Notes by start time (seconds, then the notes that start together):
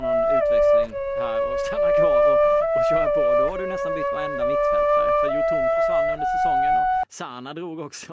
0.00 E5
0.40 D5
0.90 C#5
1.74 D5
2.61 E5
3.05 D5
3.53 C#5
4.39 D5
5.27 E5
6.16 F#5